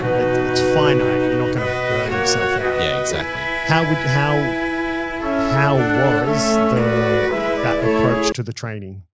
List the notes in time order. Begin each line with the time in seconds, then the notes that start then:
0.00 B2 D#4 F#4 B4
1.56 B3 F#4 B4 D#5
2.10 A#3 C#5 F#5
2.58 B3 B4 D#5
3.15 E4 G#5
5.19 C#4 A4 E5
5.75 D4 F#5
6.24 A3 C#4 E5
6.77 F#4 B4 D5
7.30 G#3 E4 E5
7.56 D5
7.82 A3 A4 C#5
8.09 G#4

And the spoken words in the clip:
it, it's finite. You're not going to burn yourself out yeah, exactly. how would how how was the that approach to the training